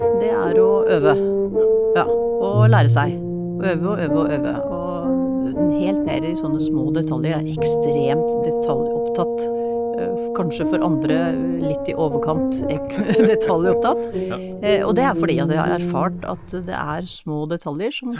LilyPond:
\new Staff \with { instrumentName = "tuba" } { \time 4/4 \tempo 4 = 119 ais4 a4 g4 a4 | ais4 ais,4 f2 | d'4 cis'4 c'4 d'4 | dis'4 dis2 ais4~ |
ais1~ | ais4 dis'4 c'4 cis'4 | ais8 c'8 cis'4 a4 ais4 | fis4 g8 f8 e4 f4 | }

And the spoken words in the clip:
Det er å øve. Ja. ja. Og lære seg. Øve og øve og øve. Og helt ned i sånne små detaljer. Jeg er ekstremt detaljopptatt. Eh, kanskje for andre litt i overkant detaljopptatt. Ja. Eh, og det er fordi at jeg har erfart at det er små detaljer som